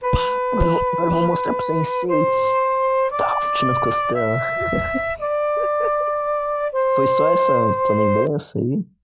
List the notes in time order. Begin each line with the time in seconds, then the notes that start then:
0.01 B4
2.07 C5
3.10 D5
4.14 E5
5.18 D5
6.72 C5